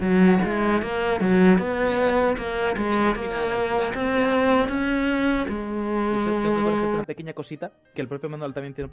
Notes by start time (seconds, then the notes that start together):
0.00 F#3
0.44 G#3
0.82 A#3
1.20 F#3
1.58 B3
2.37 A#3
2.76 G#3
3.15 A#3
3.94 C4
4.68 C#4
5.48 G#3